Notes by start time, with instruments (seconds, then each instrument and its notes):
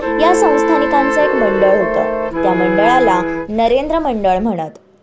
0.00 bassoon A3, clarinet E4, oboe A4, flute C5
1.17 bassoon D#3, clarinet F#4
1.75 clarinet A3
2.30 bassoon E3, clarinet E4, oboe G#4, flute B4